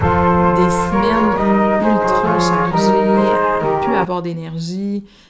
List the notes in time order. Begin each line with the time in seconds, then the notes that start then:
0.00 F3 F4 A4 C5
0.90 A#3 A#4 C#5
1.12 G#3
1.36 G3 D#4 D#5
1.79 G#3 G#4 C5
2.03 F#3
2.25 F3 F4 C#5
2.70 G3 D#4 A#4
3.16 G#3 C5
3.38 G#4
3.60 D#3 G4 A#4
3.84 C#4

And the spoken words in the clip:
des semaines ultra chargées, à pu avoir d'énergie.